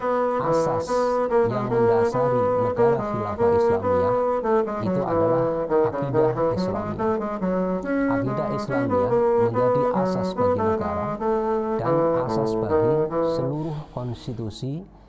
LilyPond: \new Staff \with { instrumentName = "bassoon" } { \time 4/4 \tempo 4 = 142 b4 e4 b4 ais8 gis8 | ais4 b4. ais8 gis4 | ais4 b4. a8 gis8 fis8 | e4. dis8 cis8 dis8 e8 fis8 |
gis8 a8 gis8 fis4 cis'4 gis8~ | gis8 cis'8 b8 ais4 b4 fis8~ | fis8 b8 a8 gis4 a4. | e4 a,4 dis4 e4 | }